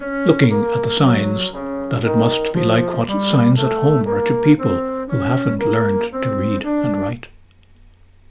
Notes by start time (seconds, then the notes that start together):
0.00 C#4
0.49 A#3
1.01 F#3
1.52 C#3
2.03 D#3
2.54 F3
3.07 G3
3.55 A3
4.04 A#3
4.58 C4
5.07 C#4
5.58 A#3
6.11 C4
6.62 D4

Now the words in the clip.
looking at the signs, that it must be like what signs at home are to people who haven't learned to read and write.